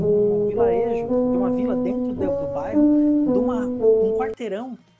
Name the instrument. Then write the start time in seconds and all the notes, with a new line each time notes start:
tuba
0.00 G#3
0.56 A#3
1.08 B3
2.19 C#4
2.72 D4
3.26 B3
3.80 A3